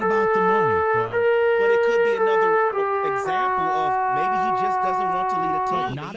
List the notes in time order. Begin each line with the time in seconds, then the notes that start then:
0.00 A4
1.12 A#4
2.17 A4
2.72 G4
3.25 F#4